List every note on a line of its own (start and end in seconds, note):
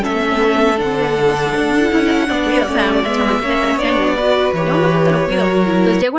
0.00 0.75 C#4
0.00 2.26 A4
0.00 0.79 E5
0.06 0.80 A3
0.76 1.55 D3
0.76 1.88 D4
0.76 3.03 F#5
1.55 1.91 D4
1.90 2.29 C#4
1.90 2.27 E4
2.27 2.67 B3
2.27 2.65 D4
2.27 3.41 D5
2.66 3.03 A3
2.66 3.04 C#4
3.03 3.39 G#3
3.03 3.43 B3
3.03 3.78 E5
3.39 3.75 A#3
3.39 3.80 C#4
3.39 4.16 C#5
3.75 4.50 B3
3.75 4.17 D4
3.75 4.53 D5
4.16 4.56 F#4
4.16 5.28 B4
4.53 5.28 E3
4.53 5.29 G4
4.53 6.03 C#5
5.28 6.03 F#3
5.28 5.66 F#4
5.28 6.03 A#4
5.66 6.03 E4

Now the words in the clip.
es que no tengo quien me cuide el negocio. Y yo, no, no, no, yo te lo cuido. O sea, una chamaquita de 13 años, ¿no? Yo, no, yo te lo cuido. Entonces llego